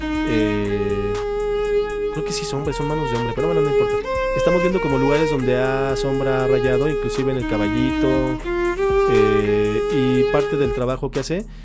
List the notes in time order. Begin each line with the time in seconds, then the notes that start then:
0.00 D#4
0.67 G#4
2.69 A#4
3.36 G#4
4.04 C5
4.71 A#4
5.40 G#4
7.40 D#4
8.44 F4
8.76 G4
9.46 G#4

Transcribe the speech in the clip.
eh, creo que sí Sombra, son manos de hombre, pero bueno, no importa. Estamos viendo como lugares donde ha Sombra rayado, inclusive en el caballito. eh, y parte del trabajo que hace,